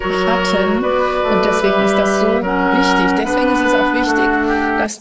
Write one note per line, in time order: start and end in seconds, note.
0.00 0.81 F#3
0.00 1.61 F#4
0.00 0.81 A#4
0.00 0.78 C#5
0.81 1.22 B3
0.81 2.42 B4
0.81 1.61 D5
1.23 1.62 A3
1.61 2.41 G3
1.61 2.42 G4
1.61 2.42 E5
2.41 3.22 F#3
2.41 3.24 C#4
2.41 3.23 A#4
2.41 4.86 F#5
3.24 4.05 B3
3.24 4.86 D4
3.24 4.05 B4
4.05 4.86 A3
4.05 4.47 F#4
4.47 4.86 G4